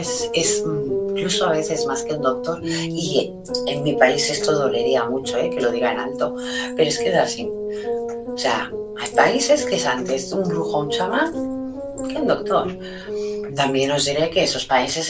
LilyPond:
\new Staff \with { instrumentName = "tuba" } { \time 4/4 \tempo 4 = 138 b8 ais8 gis4 g4 gis4 | ais4 b4 e4 fis4 | b4 ais4 gis4 ais4 | b1 |
ais4 gis4 ais4 b4 | gis4 ais4 b4 fis4 | gis4 ais4 c'4 cis'8 c'8 | ais8 gis8 fis4 gis4 cis4 | }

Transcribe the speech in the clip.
es, incluso a veces más que un doctor. Y en mi país esto dolería mucho, ¿eh? que lo diga en alto, pero es que es así. O sea, hay países que es antes un brujo un chamán que un doctor. También os diré que esos países